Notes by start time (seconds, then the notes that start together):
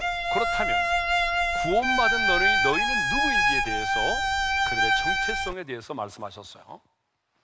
0.00 F5
1.82 G5
2.72 G#5
3.65 G5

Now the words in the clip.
그렇다면 구원받은 너희, 너희는 누구인지에 대해서 그들의 정체성에 대해서 말씀하셨어요.